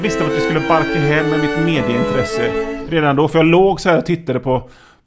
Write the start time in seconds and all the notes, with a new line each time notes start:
0.00 C4 E4 A4 E5
0.29 F#5
0.56 C#4 A#4 G5
0.86 A4
1.13 D4 F#5
1.72 G#3 B4 E5
2.27 A3 C#4 A4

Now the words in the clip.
visste att det skulle barka hän med mitt medieintresse redan då, för jag låg så här och tittade på